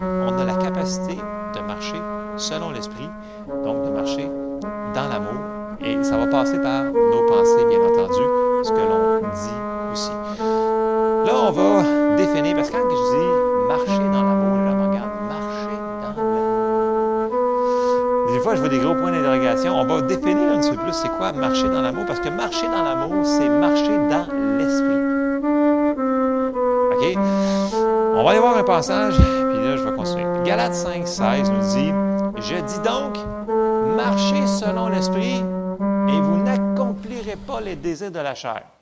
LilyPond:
\new Staff \with { instrumentName = "bassoon" } { \time 4/4 \tempo 4 = 52 fis4 gis2 cis4 | gis4 cis'4 ais4 b8 a8 | gis4 a4 d'4 b4 | g4 gis4 a4 b4 |
c'4. d'8 e'8 c'8 f'8 e'8 | d'4 cis'4 d'8 c'8 b8 g8 | a8 b8 c'4 f4 g4 | gis4 a8 g8 fis4 g4 | }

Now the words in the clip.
on a la capacité de marcher selon l'esprit, donc de marcher dans l'amour. Et ça va passer par nos pensées, bien entendu, ce que l'on dit aussi. Là, on va définir, parce que quand je dis marcher dans l'amour, les gens me regardent, marcher dans l'amour. Des fois, je vois des gros points d'interrogation. On va définir un petit peu plus c'est quoi marcher dans l'amour, parce que marcher dans l'amour, c'est marcher dans l'esprit. OK? On va aller voir un passage, puis là, je vais continuer. Galates 5, 16 nous dit Je dis donc, marchez selon l'esprit, et vous n'accomplirez pas les désirs de la chair.